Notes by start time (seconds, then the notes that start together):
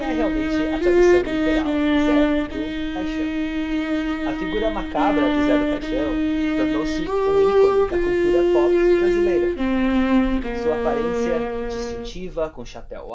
0.00 D#4
0.81 F4
1.25 D#4
1.64 D4
2.50 D#4
4.95 D4
5.81 D#4
7.06 G4
7.90 F4
9.56 C4
10.43 A#3